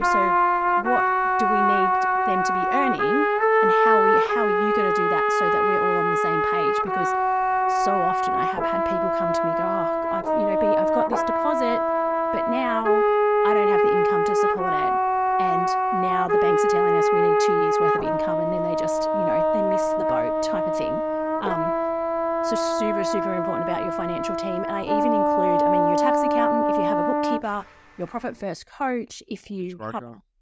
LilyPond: \new Staff \with { instrumentName = "trombone" } { \time 4/4 \tempo 4 = 70 f'4 fis'2~ fis'8 gis'8 | a'4 gis'2. | fis'2 e'2 | dis'4 e'2 gis'4~ |
gis'4 fis'2 gis'4~ | gis'4 dis'2.~ | dis'4 e'2.~ | e'4 d'2. | }